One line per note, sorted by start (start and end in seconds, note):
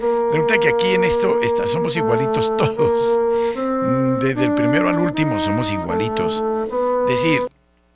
0.00 1.94 A#3
1.94 2.73 A3
2.76 3.53 A#3
3.53 4.32 C4
4.35 5.13 D4
5.13 5.87 D#4
5.87 6.66 A3
6.69 7.47 B3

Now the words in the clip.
Resulta que aquí en esto está, somos igualitos todos. Desde el primero al último somos igualitos. Decir,